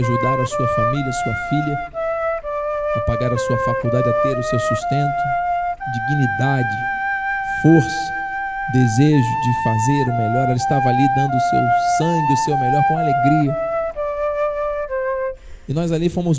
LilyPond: \new Staff \with { instrumentName = "flute" } { \time 4/4 \tempo 4 = 125 c''4 d''4 f''2 | e''4 d''2 c''4 | d''4 dis''4 f''2 | g''1~ |
g''2. a''4~ | a''4 f''4 g''4. f''8~ | f''4 a''4 g''4 f''4 | e''4 d''2 c''4 | }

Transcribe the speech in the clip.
ajudar a sua família, sua filha, a pagar a sua faculdade, a ter o seu sustento, dignidade, força, desejo de fazer o melhor. Ela estava ali dando o seu sangue, o seu melhor, com alegria. E nós ali fomos